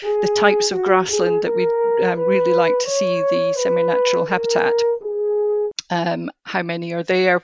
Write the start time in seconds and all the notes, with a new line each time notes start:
0.02 G#4
0.70 F#4
1.09 G#4
1.44 A#4
2.14 B4
2.84 C#5
3.56 B4
4.28 A#4
5.01 G#4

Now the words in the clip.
the types of grassland that we'd um, really like to see the semi-natural habitat. Um, how many are there?